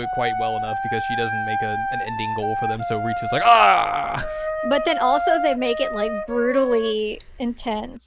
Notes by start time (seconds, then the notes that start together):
0.00 F#5
0.66 G5
2.05 A5
2.41 G5
2.78 F5
4.19 D#5
4.86 F5
5.57 D#5
6.27 C#5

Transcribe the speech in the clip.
it quite well enough because she doesn't make a, an ending goal for them. So Ritsu's like, ah, But then also they make it like brutally intense,